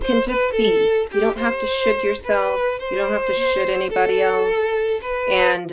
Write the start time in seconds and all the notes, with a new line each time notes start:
0.02 C5
0.27 B4
0.51 A4
1.11 G4
1.36 C5
2.24 B4
2.79 C5
3.89 A4
5.01 B4